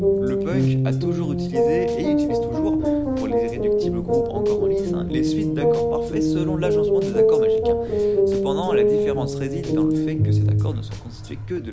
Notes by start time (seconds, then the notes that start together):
0.00 G3
0.51 C3
1.01 F3
1.53 A#3
2.03 D4
2.28 A#3
2.53 D#4
2.82 D4
3.05 C4
3.30 A#3
3.58 G#3
3.81 F3
4.07 A#3
4.34 G#3
4.60 G3
4.85 F3
5.09 D#3
5.60 A#3
6.09 D#3
6.62 G#3
6.87 G3
7.14 A3
7.62 A#3
7.90 G#3
8.14 G3
8.66 G#3
9.14 C#3
9.68 D#3
10.18 G#2